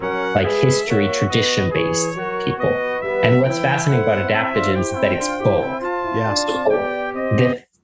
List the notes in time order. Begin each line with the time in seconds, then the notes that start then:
0.00 F#3 C#4 A#4 F#5
0.42 G#3 G#4 B4 E5
0.86 A#3 F#4 C#5
1.29 B3 B4 D#5
1.70 E3 G#4 C#5
2.14 F#3 F#4 A#4
2.57 B3 B4 D#5
3.01 G3 B3 E5
3.24 F#3
3.44 E3 E4 G5
3.88 A3 C5 F#5
4.11 B3
4.32 C4 E5
4.54 D4 F4
4.75 E4 G4 G5
4.94 C4 E4
5.18 D4 F4
5.40 E4 G4
5.62 C4 E4
5.81 F4 A5
6.03 E4
6.26 D4 D5
6.49 C4
6.69 B3 G4 G5
7.12 C4 C5 D#5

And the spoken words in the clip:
like history, tradition based people. And what's fascinating about adaptogens is that it's both. Yeah. So the